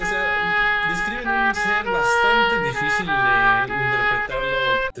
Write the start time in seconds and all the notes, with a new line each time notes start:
0.00 G#4
1.24 G4
1.53 G#4
1.85 A#4
2.74 G#4
3.06 G4
3.68 G#4
4.30 C5